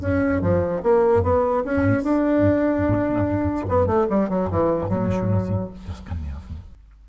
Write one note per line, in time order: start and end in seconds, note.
0.00 0.41 C#4
0.41 0.82 F3
0.83 1.22 A#3
1.22 1.63 B3
1.64 2.03 C#4
2.03 3.66 D4
3.68 3.86 B3
3.86 4.07 A3
4.09 4.29 G3
4.29 4.49 F#3
4.50 4.88 E3
4.88 5.70 F#3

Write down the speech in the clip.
seine eigene ähm, Weiß mit bunten Applikationen. Ähm, auch wenn er schön aussieht, das kann nerven.